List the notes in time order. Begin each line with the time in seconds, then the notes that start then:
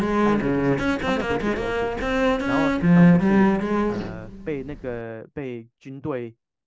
0.00 G#3
0.41 C#3
0.78 C#4
1.02 C4
1.20 A#3
1.41 G#3
1.56 A#3
2.01 C4
2.40 C#4
2.81 F3
3.19 G3
3.60 G#3